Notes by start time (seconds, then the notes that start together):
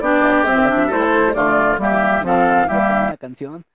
0.00 B3 D4 G4 D5
0.45 C4 E5
0.68 D4
0.87 A3 E4 A4 C5
1.33 D3 A3 F4 D5
1.77 G3 A#3 G4 E5
2.22 F3 C4 A4 F5
2.67 G3 A#3 G4 E5